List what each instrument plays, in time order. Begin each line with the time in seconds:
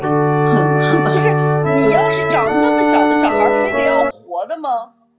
0.00 tuba D3, trombone F#4, horn A4, trumpet D5
1.62 tuba C#4, trombone E4, trumpet E5
2.47 trombone D4, tuba D4, trumpet F#5
3.28 tuba G#3, horn B4, trumpet E5
3.71 tuba A#3, trombone C#4, horn C#5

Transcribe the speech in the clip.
很麻烦。不是你要是找那么小的小孩，非得要活的吗？